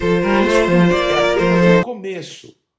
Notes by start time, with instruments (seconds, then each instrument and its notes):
0.00 cello F3, viola F4, violin A4 C5
0.21 cello G3, violin A#4
0.45 cello A3, violin C5
0.67 cello F3
0.90 cello A#3, violin D5
1.15 violin A#4
1.38 cello F3, violin C5
1.60 viola D#4, violin A4